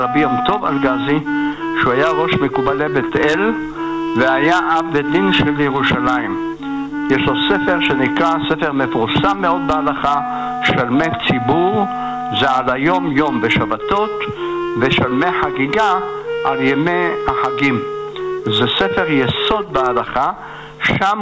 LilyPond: \new Staff \with { instrumentName = "clarinet" } { \time 4/4 \tempo 4 = 96 b4 cis'4 d'8 e'8 fis'4 | g'8 fis'16 e'16 dis'4 e'2 | d'4 cis'8 d'8 e'8 cis'8 d'4~ | d'2 e'8 d'8 cis'4 |
b4. ais8 b2~ | b8 cis'8 dis'4 gis'4 f'4 | fis'4 gis'4 ais'4 gis'4~ | gis'4 fis'8 gis'8 ais'4 gis'8 fis'8 | }